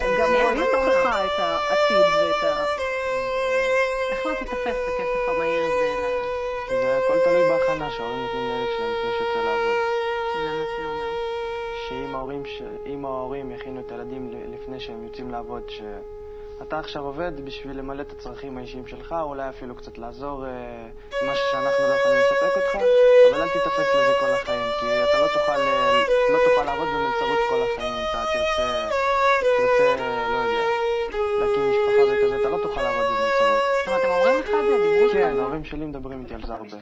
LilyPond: \new Staff \with { instrumentName = "violin" } { \time 4/4 \tempo 4 = 54 b'8 c''8 d''4. c''4. | b'2 c''4 ais'4~ | ais'2. gis'4~ | gis'1~ |
gis'2. cis''4~ | cis''8 b'8 cis''4 d''4 cis''8 b'8 | ais'4 dis''4 cis''8 b'8 ais'4 | gis'4. cis''4 c''8 gis'4 | }